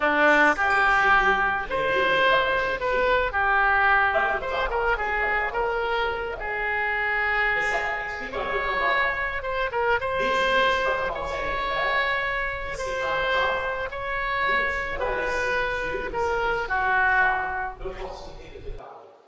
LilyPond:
\new Staff \with { instrumentName = "oboe" } { \time 4/4 \tempo 4 = 108 d'4 g'2 c''4~ | c''4 b'4 g'2 | c''8 ais'8 gis'4 ais'4. gis'8~ | gis'2. cis''4~ |
cis''4 c''8 ais'8 c''2 | cis''2. c''4~ | c''4 cis''2 b'4~ | b'4 ais'4 fis'2 | }